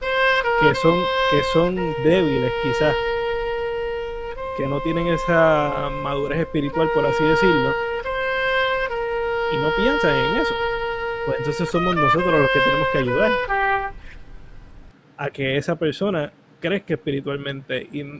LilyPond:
\new Staff \with { instrumentName = "oboe" } { \time 4/4 \tempo 4 = 138 c''4 ais'8. c''2~ c''16 | ais'1~ | ais'2 c''2~ | c''2.~ c''8 ais'8~ |
ais'2~ ais'8 c''4.~ | c''8 ais'2.~ ais'8~ | ais'2. dis''8 d''8 | c''2 b'4 g'4 | }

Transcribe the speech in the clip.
que son, que son débiles quizás, que no tienen esa madurez espiritual, por así decirlo, y no piensan en eso. Pues entonces somos nosotros los que tenemos que ayudar a que esa persona crezca espiritualmente y